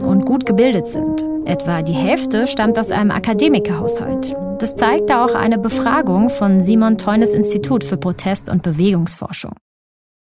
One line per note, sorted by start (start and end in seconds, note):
0.00 0.45 C4
0.45 0.92 A#3
0.93 1.41 D#4
1.45 1.92 C#4
1.92 2.38 C4
2.38 2.62 C#4
2.64 2.85 A#3
2.85 3.31 F#3
3.31 3.79 G#3
3.81 4.04 A#3
4.05 4.28 C4
4.28 4.75 C#4
4.77 5.21 G#3
5.21 5.69 A#3
5.71 6.18 C4
6.19 6.66 C#4
6.66 7.13 F#3
7.15 7.61 G#3
7.61 8.08 C#3